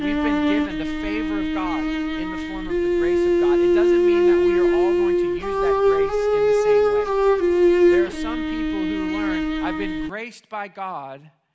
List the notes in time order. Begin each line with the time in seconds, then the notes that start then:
0.00 D4
0.69 D#4
2.69 F4
5.41 G4
6.08 G#4
7.06 G4
7.39 F4
8.12 D#4